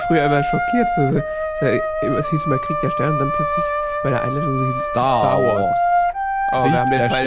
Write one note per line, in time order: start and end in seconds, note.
0.00 1.11 F5
1.14 2.22 D#5
2.22 5.00 D5
5.05 5.56 D#5
5.56 6.11 F5
6.13 7.24 G5